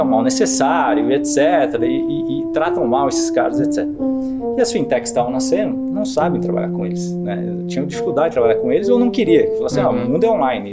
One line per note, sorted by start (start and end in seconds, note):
0.00 0.85 C4
0.85 1.73 D4
1.76 2.65 E4
2.65 3.08 F4
3.08 3.49 E4
3.49 3.93 D4
3.98 4.40 C4
4.40 5.27 A#3
5.27 6.16 C4
6.19 7.92 F3
7.92 8.36 A#3
8.39 8.80 A3
8.80 9.24 G3
9.25 9.69 A3
9.71 10.59 B3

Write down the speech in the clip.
é um mal necessário, etc. E, e- e tratam mal esses caras, etc. E as fintechs estavam nascendo não sabem trabalhar com eles. Né? Tinham dificuldade de trabalhar com eles ou não queria. Falaram assim, ah, o Uhum. mundo é online,